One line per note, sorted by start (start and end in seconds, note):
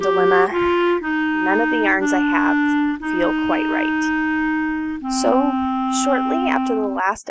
0.00 0.49 G4
0.50 1.00 F4
1.00 1.98 D#4
1.98 2.98 D4
3.00 5.00 D#4
5.00 7.00 C4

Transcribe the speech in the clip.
dilemma. None of the yarns I have feel quite right. So, shortly after the last